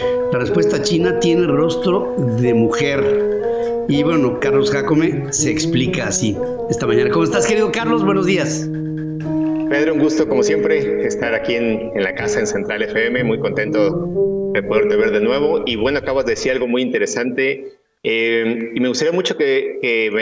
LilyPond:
\new Staff \with { instrumentName = "tuba" } { \time 4/4 \tempo 4 = 123 b4 gis4 ais4 b4~ | b4 ais4 gis4 ais4 | b4 gis4 dis8 cis8 dis8 e8 | fis4 b8 ais8 gis4 ais4 |
dis2. dis'4~ | dis'4 gis2 cis'4~ | cis'4 gis2 cis4 | dis8 f8 g4 gis2 | }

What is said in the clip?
La respuesta china tiene rostro de mujer. Y bueno, Carlos Jacome se explica así esta mañana. ¿Cómo estás, querido Carlos? Buenos días. Pedro, un gusto, como siempre, estar aquí en, en la casa en Central FM. Muy contento poderte ver de nuevo. Y bueno, acabas de decir algo muy interesante eh, y me gustaría mucho que, me